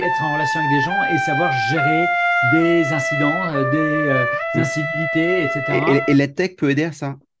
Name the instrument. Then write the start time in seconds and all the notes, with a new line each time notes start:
trumpet
0.00 A5
0.89 G5
1.76 F5
2.61 E5
3.53 D5
4.39 E5